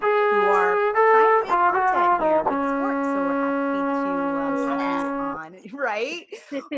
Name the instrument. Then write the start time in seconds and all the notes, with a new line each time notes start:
trombone
0.02 G#4
0.94 A4
1.49 F4
1.73 F#4
1.95 F4
2.20 D#4
2.48 C#4